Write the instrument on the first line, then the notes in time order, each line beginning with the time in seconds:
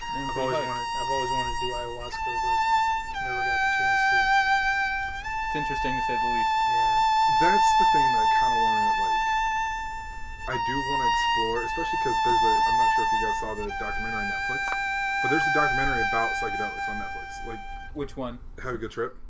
violin
0.00 A#5
2.11 A5
3.13 G5
5.23 A5
10.51 A#5
11.56 A5
13.68 G5